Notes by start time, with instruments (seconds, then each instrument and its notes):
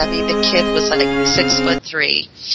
0.00 cello G#3, viola C4, violin G#4 D#5
0.91 cello C#3, viola C#4, violin F5
1.34 viola C4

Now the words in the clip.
I mean, the kid was like six foot three,